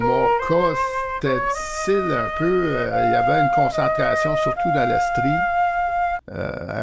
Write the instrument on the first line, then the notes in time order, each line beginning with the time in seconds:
flute
0.00 A#4
0.38 C5
1.24 C#5
1.54 D#5
2.89 F5
3.71 D#5
4.55 F5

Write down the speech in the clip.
mon cas, c'était difficile un peu. Euh, il y avait une concentration, surtout dans l'Estrie, euh,